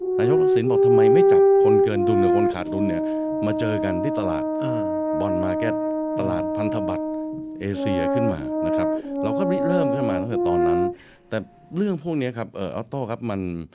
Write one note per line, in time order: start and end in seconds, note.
0.00 0.62 F#4
0.62 1.90 G4
1.90 2.55 F4
2.56 7.71 D#4
7.71 8.36 C#4
8.37 9.02 D#4
9.03 10.30 C#4
10.30 10.95 F4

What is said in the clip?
นายกทักษิณบอกทำไมไม่จับคนเกินดุลกับคนขาดดุลเนี่ยมาเจอกันที่ตลาดอ่า bond market ตลาดพันธบัตรเอเชียขึ้นมานะครับเราก็ริเริ่มขึ้นมาตั้งแต่ตอนนั้นแต่เรื่องพวกนี้ครับเอ่อออโต้ครับมัน